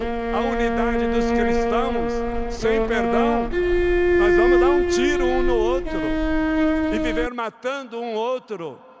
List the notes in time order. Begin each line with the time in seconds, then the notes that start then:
0.00 A#3
2.61 A3
2.90 A#3
3.52 F4
5.84 D#4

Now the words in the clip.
a unidade dos cristãos sem perdão, nós vamos dar um tiro um no outro e viver matando um outro